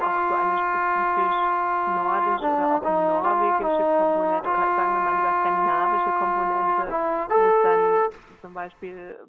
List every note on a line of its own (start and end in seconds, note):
0.00 2.41 F4
2.41 2.81 D4
2.83 3.23 D#4
3.23 3.62 F4
3.62 4.43 D#4
4.44 6.87 F4
6.90 7.29 E4
7.29 8.10 A4